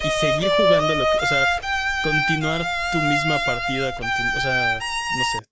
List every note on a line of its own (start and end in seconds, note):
0.00 0.39 D#5
0.41 0.79 D5
0.79 1.19 D#5
1.19 1.59 F5
1.62 2.40 G5
2.40 4.00 F5
4.01 4.79 G5
4.79 5.39 A#5